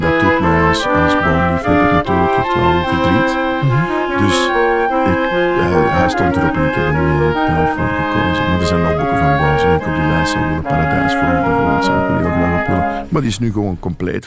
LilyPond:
<<
  \new Staff \with { instrumentName = "flute" } { \time 4/4 \tempo 4 = 147 b'4 c''4 d''4 e''4 | f''4 g''4 a''4 g''4~ | g''4 gis''2 g''4~ | g''8 gis''4. g''4 f''8 g''8 |
gis''2 g''4 gis''4~ | gis''4 dis''4 f''4 g''4 | gis''2 f''2~ | f''4 dis''2 f''4 | }
  \new Staff \with { instrumentName = "oboe" } { \time 4/4 gis'4 a'4 g'2 | d''4 c''2.~ | c''2 cis''2 | c''2 cis''4 gis'8 ais'8 |
c''4 ais'2 c''4~ | c''2 cis''2 | c''2 gis'2 | ais'2 gis'2 | }
  \new Staff \with { instrumentName = "clarinet" } { \time 4/4 e'2 d'4 c'4 | gis'4 g'4 f'4 e'4~ | e'4 f'2. | e'4 f'4. dis'8 f'8 dis'8~ |
dis'8 gis'8 f'4 dis'2~ | dis'4 gis'2 ais'4 | dis'2 cis'2~ | cis'2 c'4 gis4 | }
  \new Staff \with { instrumentName = "bassoon" } { \time 4/4 e4 a4 b4 c'4 | d'4 e'4 f'4 c'4~ | c'4 f'8 dis'8 cis'8 c'8 ais4 | c'4 f4 ais8 c'8 cis'4 |
c'8 f'8 cis'8 ais8 dis'8 dis8 gis4~ | gis2 cis'4 ais4 | gis2 cis4 cis'8 c'8 | ais8 gis8 fis4 gis4 cis4 | }
>>